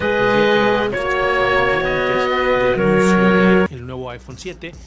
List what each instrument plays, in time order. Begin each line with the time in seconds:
0.00 cello G#3, horn G#4, clarinet B4, oboe D#5
0.92 cello A#3, horn F#4, clarinet C#5, oboe C#5
1.81 cello B3, oboe D#5
2.31 clarinet B4
2.75 cello F#3, clarinet A#4, oboe C#5